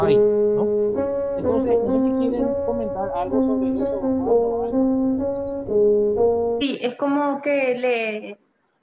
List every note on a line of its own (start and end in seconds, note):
0.00 0.93 G#3
0.95 1.42 C#4
1.43 1.67 C4
1.67 1.86 A#3
1.86 2.33 C4
2.38 3.30 C#4
3.30 3.78 C4
3.79 4.01 C#4
4.01 4.25 C4
4.26 4.71 A#3
4.71 5.18 C4
5.18 5.65 C#4
5.68 6.15 G#3
6.16 6.62 A#3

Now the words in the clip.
hay, ¿no? Entonces, no sé si quieren comentar algo sobre eso, Osvaldo, Alma. Sí, es como que le,